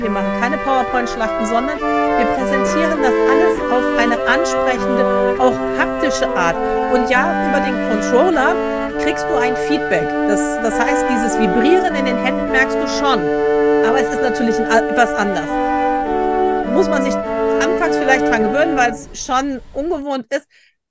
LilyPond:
<<
  \new Staff \with { instrumentName = "flute" } { \time 4/4 \tempo 4 = 101 d''2 e''4 f''4 | d''4 c''4 d''4 e''4 | d''4 e''2 fis''4 | g''4 e''2 fis''4~ |
fis''2 g''4 fis''4 | e''2 fis''2~ | fis''2 g''4 fis''4 | e''2 fis''2 | }
  \new Staff \with { instrumentName = "viola" } { \time 4/4 b'2 cis''4 d''8 c''8 | b'4 a'4 g'2~ | g'2. a'4 | b'2 a'2~ |
a'2 b'4 fis'4 | b'4 a'2.~ | a'2 b'4 fis'4 | b'4 a'2. | }
  \new Staff \with { instrumentName = "cello" } { \time 4/4 g'2. a'4 | g'8 f'8 e'4 d'4 c'4 | b4 c'2. | d'2 cis'4 d'4~ |
d'1~ | d'4 cis'4 d'2~ | d'1~ | d'4 cis'4 d'4 cis'4 | }
  \new Staff \with { instrumentName = "bassoon" } { \time 4/4 g4 g'8 f'8 e'4 d'4 | g4 a4 b4 c'4 | g4 c4 c'8 b8 a4 | g2 a4 d4~ |
d4 d'4 b4 a4 | g4 a4 d2~ | d4 d'4 b4 a4 | g4 a4 d2 | }
>>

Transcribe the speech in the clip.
Wir machen keine PowerPoint-Schlachten, sondern wir präsentieren das alles auf eine ansprechende, auch haptische Art. Und ja, auch über den Controller kriegst du ein Feedback. Das, das heißt, dieses Vibrieren in den Händen merkst du schon. Aber es ist natürlich ein, etwas anders. Muss man sich anfangs vielleicht dran gewöhnen, weil es schon ungewohnt ist.